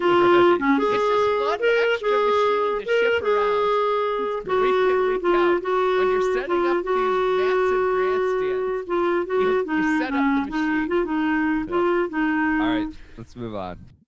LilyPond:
\new Staff \with { instrumentName = "clarinet" } { \time 4/4 \tempo 4 = 149 f'4. cis'8 gis'2 | ais'4 gis'2 ais'4 | gis'2. fis'4~ | fis'4 f'4 fis'2 |
f'4 fis'2.~ | fis'2 f'4 fis'4 | dis'4 cis'4 dis'4 f'8 dis'8~ | dis'4 f'4 dis'2 | }